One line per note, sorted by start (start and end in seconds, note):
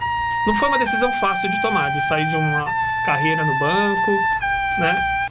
0.00 0.85 A#5
0.85 2.62 G5
2.65 4.40 A5
4.40 5.28 G5